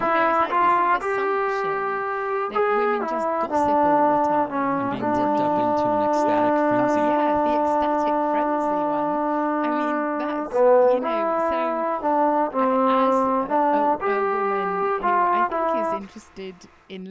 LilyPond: \new Staff \with { instrumentName = "trombone" } { \time 4/4 \tempo 4 = 120 e'4 f'4 g'2~ | g'4 gis'4 e'4 d'4~ | d'4 cis'4 d'2~ | d'1~ |
d'1~ | d'4 b4 e'2 | d'4 c'2 d'4 | g'2 f'4 e'4 | }